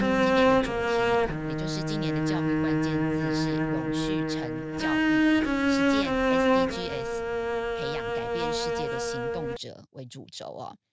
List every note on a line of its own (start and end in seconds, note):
0.00 0.64 C4
0.64 1.28 A#3
1.29 4.80 D#3
4.80 5.43 D#4
5.44 6.05 C#4
6.05 6.68 C4
6.69 9.57 A#3